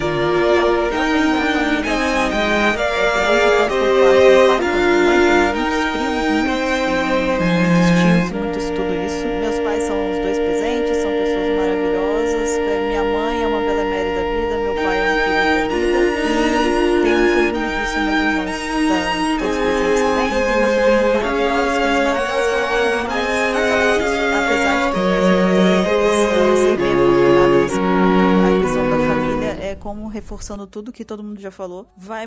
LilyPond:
<<
  \new Staff \with { instrumentName = "violin" } { \time 4/4 \tempo 4 = 65 d''4 g''4 gis''8 g''8 f''4 | dis''4 f''4 g''2 | gis''4 f''2.~ | f''1 |
g''4 ais''4. gis''8 g''4 | ais''4 gis''2 f''4 | fis''4 gis''8 fis''8 f''4 dis''4~ | dis''4 cis''4 ais'4 b'4 | }
  \new Staff \with { instrumentName = "violin" } { \time 4/4 ais'2 dis''4 d''4 | c''4 ais'2 c''4~ | c''4 ais'2.~ | ais'1~ |
ais'1~ | ais'4 gis'4 c''4 cis''4~ | cis''4 dis''4. cis''4. | c''4 gis'4 fis'2 | }
  \new Staff \with { instrumentName = "viola" } { \time 4/4 f'4 dis'2 ais'8 gis'8 | g'4 f'4 dis'2~ | dis'4 d'2.~ | d'1 |
dis'4 f'8 dis'8 f'4 dis'4~ | dis'2 gis'2 | ais'4 gis'4. ais'16 b'16 ais'4 | gis'8 fis'8 f'4 cis'4 b4 | }
  \new Staff \with { instrumentName = "cello" } { \time 4/4 ais4 dis'8 d'8 c'8 gis8 ais4 | c'4 d'4 dis'4 c'4 | f4 ais2.~ | ais1 |
dis'4 d'2 dis'4~ | dis'4 c'4 gis4 cis'4 | ais4 c'4 cis'4 fis4 | gis4 cis4 fis4 dis4 | }
>>